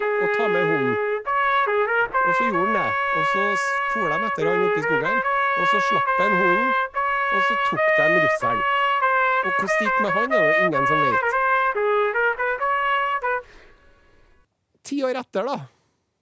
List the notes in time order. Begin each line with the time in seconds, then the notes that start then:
0.00 G#4
1.25 C#5
1.66 G#4
1.86 A#4
2.13 C5
2.52 C#5
4.40 G#4
4.81 A#4
5.04 C5
5.23 C#5
6.06 C5
6.94 C#5
7.75 D#5
8.40 C#5
9.01 C5
9.43 C#5
9.67 D#5
9.85 C5
10.07 C#5
10.29 D#5
10.72 C#5
11.12 C5
11.22 A#4
11.32 C5
11.75 G#4
12.14 A#4
12.37 B4
12.59 C#5
13.21 B4